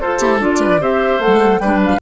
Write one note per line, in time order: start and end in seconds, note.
0.00 0.20 F4
0.00 0.60 A4
0.00 0.18 A4
0.00 0.40 C5
0.18 0.39 E4
0.18 0.39 G4
0.39 0.80 D4
0.39 0.80 F4
0.39 0.82 D5
0.60 0.80 B4
0.80 1.18 C4
0.80 1.20 G4
0.80 1.60 C5
0.80 1.21 E5
1.18 1.58 A3
1.18 1.62 A4
1.18 1.59 F#5
1.59 1.98 G3
1.59 1.98 D4
1.59 1.98 B4
1.59 1.79 G5
1.84 1.98 F5